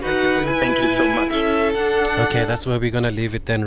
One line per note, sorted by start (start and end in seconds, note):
0.00 0.43 D#4
0.00 0.43 F#4
0.00 1.29 B4
0.00 0.46 F#5
0.43 1.29 E4
0.43 1.75 E4
0.43 1.29 G#5
1.29 1.74 C#4
1.29 2.61 A4
1.29 1.72 E5
1.73 2.60 D4
1.73 2.61 D4
1.73 2.59 F#5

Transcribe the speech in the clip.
Thank you for your Thank you so much. Okay, that's where we're going to leave it then.